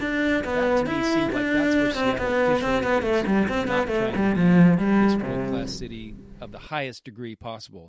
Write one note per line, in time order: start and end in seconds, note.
0.00 0.43 D4
0.44 0.86 B3
0.86 1.29 E4
1.32 1.94 D4
1.94 2.16 C4
2.18 2.61 B3
2.61 2.83 C4
2.83 3.02 B3
3.02 3.24 A3
3.26 3.48 G3
3.48 3.67 C4
3.67 3.87 B3
3.87 4.09 A3
4.15 4.36 G3
4.36 4.77 F3
4.77 5.21 G3
5.21 5.65 C3